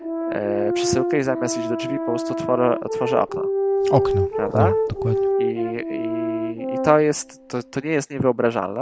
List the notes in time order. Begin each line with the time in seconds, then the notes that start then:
0.00 E4
0.43 F4
1.22 E4
2.86 A4
3.29 G4
4.31 A4
4.40 A#4
4.51 A4
4.94 G4
5.55 F4
5.76 E4
6.56 C4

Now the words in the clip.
e, przesyłkę i zamiast iść do drzwi po prostu otworzę, otworzę okno, Okno. prawda? No, dokładnie. I, i, i to jest, to, to nie jest niewyobrażalne.